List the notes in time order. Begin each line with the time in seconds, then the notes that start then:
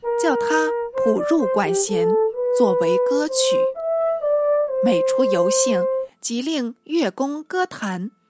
0.02 A#4
0.93 C5
1.17 D5
1.39 C5
1.63 G4
1.87 A4
2.33 B4
3.27 C5
3.75 E5
4.21 D5
4.68 C5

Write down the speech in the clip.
叫他谱入管弦。作为歌曲，每出游兴，即令乐工歌坛，